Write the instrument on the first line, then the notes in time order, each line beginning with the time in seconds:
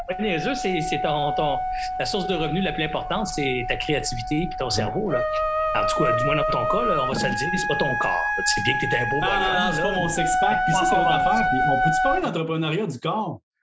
flute
0.00 F#5
5.08 D#5
7.11 G#5
10.16 F#5